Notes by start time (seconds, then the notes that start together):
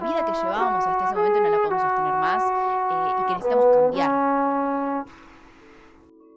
0.00 E4
0.59 F#4
1.15 G#4
1.70 F#4
3.40 B3
3.93 C#4